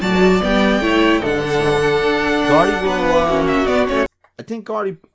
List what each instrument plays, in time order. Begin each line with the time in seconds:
0.00 cello F#3, viola F#4, violin D5 A5
0.40 cello G3, viola B3, violin G5
0.79 cello A3, viola E4, violin C#5
1.20 cello D3, viola D4, violin A4 F#5
2.02 cello D4
2.85 cello B3, violin B4
3.27 cello A#3, viola C#4, violin F#4
3.47 violin E5
3.66 viola B3, cello B3, violin D5
3.87 cello A3, viola C#4, violin C#5